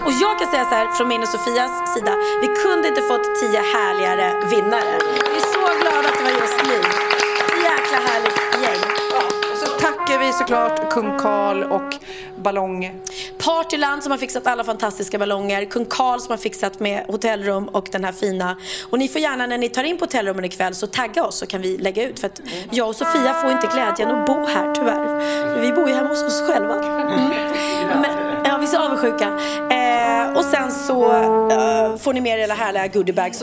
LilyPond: \new Staff \with { instrumentName = "trombone" } { \time 4/4 \tempo 4 = 60 f'2 gis'2~ | gis'1~ | gis'2 f'8 dis'8 cis'4 | fis'1~ |
fis'1~ | fis'2. e'4 | d'1~ | d'2 cis'4 a4 | }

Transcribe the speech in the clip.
Och jag kan säga så här från min och Sofias sida. Vi kunde inte fått tio härligare vinnare. Vi är så glada att det var just ni. Jäkla härligt gäng. Och så tackar vi såklart kung Karl och Ballong. Partyland som har fixat alla fantastiska ballonger. Kung Karl som har fixat med hotellrum och den här fina. Och ni får gärna när ni tar in på hotellrummen ikväll så tagga oss så kan vi lägga ut. För att jag och Sofia får inte glädjen att bo här tyvärr. Vi bor ju hemma hos oss själva. Mm. Men, ja, vi är så avundsjuka. Eh, och sen så eh, får ni med er era härliga goodiebags